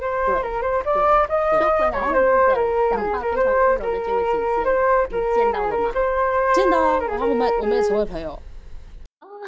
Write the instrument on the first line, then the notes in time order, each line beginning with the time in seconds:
flute
0.00 C5
0.42 A#4
0.61 C5
0.85 D5
1.28 D#5
1.92 C#5
2.14 C5
2.55 A#4
2.96 G#4
3.21 A#4
3.36 C5
3.82 A#4
4.64 C5
5.11 A#4
5.52 G#4
5.70 A#4
5.94 C5
6.99 A#4
7.07 G#4
7.20 A#4
7.62 G#4